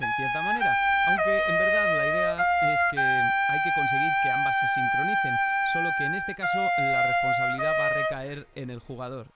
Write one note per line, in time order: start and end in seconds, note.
0.00 0.58 G#5
0.60 1.17 G5
1.17 2.34 D#5
2.37 2.95 F5
2.95 6.41 G5
6.41 7.58 F5
7.58 8.16 D#5